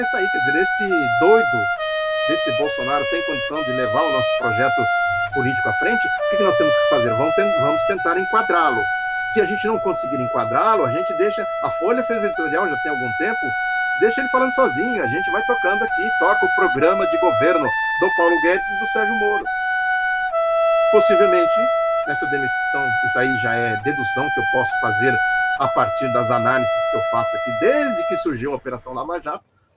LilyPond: \new Staff \with { instrumentName = "clarinet" } { \time 4/4 \tempo 4 = 68 fis''4 f''4 dis''4 cis''4 | dis''4 f''4 fis''4 d''4 | e''4 fis''2 e''4~ | e''2 fis''2~ |
fis''4 g''4 fis''4 e''4 | a''4 g''4 fis''4 e''4~ | e''4 fis''2 g''4 | fis''4 e''2. | }